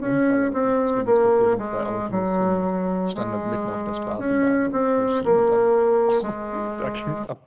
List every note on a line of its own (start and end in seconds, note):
0.00 0.52 C#4
0.53 1.04 C4
1.05 1.57 A#3
1.58 2.09 G#3
2.11 3.14 F#3
3.14 4.18 G#3
4.18 4.69 C#4
4.72 5.23 C4
5.24 6.22 A#3
6.22 7.25 G#3